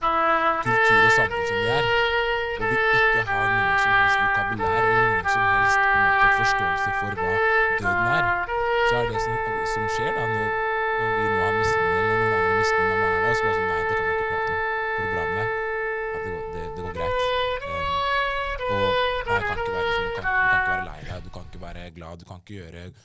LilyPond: \new Staff \with { instrumentName = "oboe" } { \time 4/4 \tempo 4 = 92 e'4 a'4 ais'2 | a'4 g'2 a'4 | g'2. a'4 | f'4 ais'4 a'2~ |
a'1~ | a'1~ | a'2 b'4 cis''4~ | cis''8 b'4 ais'16 gis'16 ais'4 fis'4 | }